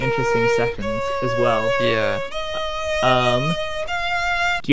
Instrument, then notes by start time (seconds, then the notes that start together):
violin
0.00 A#4
0.81 C#5
2.31 D#5
3.87 F5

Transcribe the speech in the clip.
interesting sessions as well. yeah. Um, do